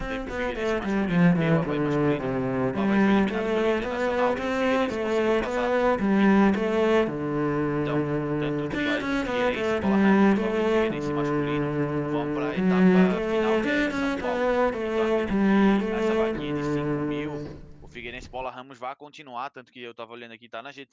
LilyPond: \new Staff \with { instrumentName = "cello" } { \time 4/4 \tempo 4 = 110 c'8 b8 a8 g8 f8 e8 d4 | c4 g4 a4 b4 | c'4 a4 b4 g4 | a4 d2. |
d'8 cis'8 b8 a8 g4 a4 | d2. fis4 | a4 d'8 cis'8 b4 a4 | g4 a4 d2 | }